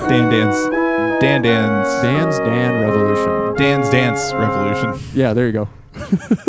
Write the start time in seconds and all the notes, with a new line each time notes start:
0.00 D#4 F#4 B4 F#5
0.71 E4 G#5
1.09 D#4
1.41 A#3 C#4 C#5 F#5
2.13 F#3 A#4 D#5
2.85 G#3 C4 G#4
3.54 C#3 C#4 F5
4.28 C4